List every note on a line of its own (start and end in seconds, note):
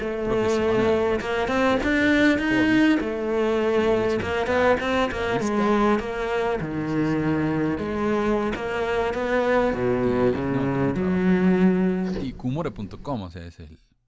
0.00 1.20 A3
1.20 1.48 A#3
1.48 1.78 C4
1.83 2.38 D4
2.38 2.98 D#4
3.00 4.20 A3
4.21 4.46 A#3
4.46 4.76 B3
4.80 5.10 C4
5.11 5.40 A#3
5.40 5.99 G#3
5.99 6.59 A#3
6.60 7.78 D#3
7.78 8.53 G#3
8.55 9.13 A#3
9.13 9.73 B3
9.73 10.33 B2
10.35 10.94 C#3
10.94 12.14 F#3